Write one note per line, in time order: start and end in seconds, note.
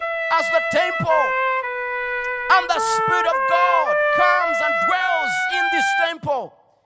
0.00 1.08 E5
1.09 1.62 C5
1.62 2.72 B4
2.75 3.30 A4
3.31 3.85 C5
3.85 4.40 D5
4.40 4.95 E5
4.98 5.51 F#5
5.51 6.07 G5